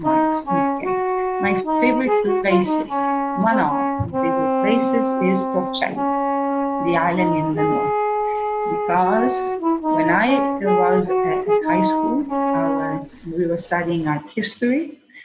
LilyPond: \new Staff \with { instrumentName = "saxophone" } { \time 4/4 \tempo 4 = 147 dis'4 cis'4 fis'2 | dis'4 gis'8 fis'8 f'8 dis'8 cis'4~ | cis'8 c'8 cis'4 c'2~ | c'2~ c'8 cis'4.~ |
cis'4. dis'4 gis'4.~ | gis'2 fis'4. e'8 | dis'4 cis'4 gis'4 fis'4 | gis'8 dis'4. cis'2 | }